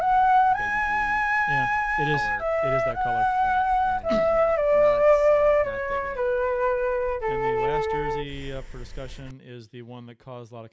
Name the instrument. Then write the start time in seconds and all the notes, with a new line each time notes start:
flute
0.00 F#5
0.54 G#5
2.39 E5
2.93 F#5
4.03 E5
4.56 D5
5.64 C#5
6.15 B4
7.20 A4